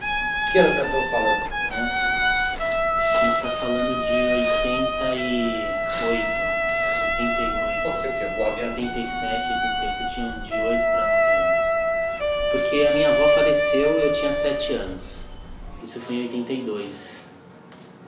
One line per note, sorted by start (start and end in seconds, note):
0.00 0.83 G#5
0.83 1.47 A5
1.50 1.70 G#5
1.70 2.56 F#5
2.59 3.43 E5
3.43 5.15 D#5
5.17 8.81 E5
8.82 10.50 F#5
10.50 12.20 E5
12.20 14.77 D5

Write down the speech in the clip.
Que estamos falando? Né? A gente está falando de 88, 88. Você o que? Os 9 anos? 87, 88. Eu tinha de 8 para 9 anos. Porque a minha avó faleceu eu tinha 7 anos. Isso foi em 82.